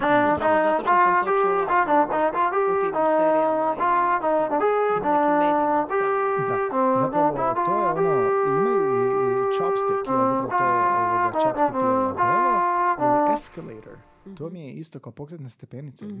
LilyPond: \new Staff \with { instrumentName = "trombone" } { \time 4/4 \tempo 4 = 143 d'4 dis'4 f'4 g'4 | f'8 d'8 dis'8 f'8 g'4 dis'4~ | dis'4 f'4 dis'8. d'16 gis'4 | d'2 g'2 |
c'4 d'8 e'8 f'4 g'4~ | g'1 | c'4 f'2 dis'8 d'8 | c'4 f'2 d'4 | }